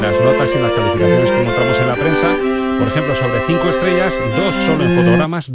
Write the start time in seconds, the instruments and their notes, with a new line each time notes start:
0.00 cello A3, viola F4, violin C5
0.49 cello A#3, violin D5
0.72 violin A#4
0.97 cello F3, violin A4 C5
1.22 cello G3, violin A#4
1.44 cello A3, violin C5 F5
1.92 cello B3, viola D4, violin G4 G5
2.39 cello C4, viola C4, violin E5
2.85 viola G4, violin C5
4.30 cello G#3, viola C4, violin F5
4.53 cello G3
4.77 cello F3, viola F4, violin G#5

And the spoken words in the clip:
las notas y en las calificaciones que encontramos en la prensa. Por ejemplo sobre cinco estrellas dos solo en fotogramas